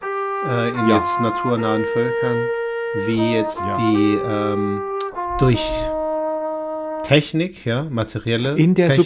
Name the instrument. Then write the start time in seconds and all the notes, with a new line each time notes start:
trombone
0.02 G4
0.75 F4
1.57 A#4
3.17 D#4
3.55 F4
3.94 G4
5.14 F4
5.53 D#4